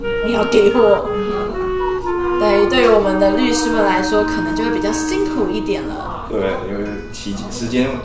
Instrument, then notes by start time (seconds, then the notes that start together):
clarinet
0.00 A#4
1.01 G#4
1.50 F#4
2.03 F4
3.00 D#4